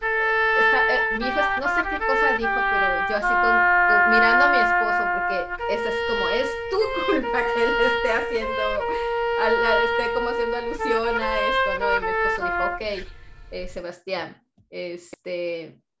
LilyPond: \new Staff \with { instrumentName = "oboe" } { \time 4/4 \tempo 4 = 150 a'2. g'4 | f'8 g'8 a'4 g'2 | f'1~ | f'2 ais'2~ |
ais'4 c''4 ais'2~ | ais'4 c''4 ais'2~ | ais'2. a'8 ais'8 | c''4. ais'8 a'4 f'4 | }